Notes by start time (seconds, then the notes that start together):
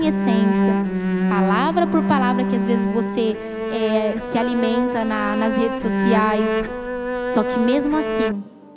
0.02 G3
0.84 F#3
1.70 G3
3.34 A3
4.18 B3
4.98 C4
5.81 G3
6.22 A3
6.66 B3
7.92 A3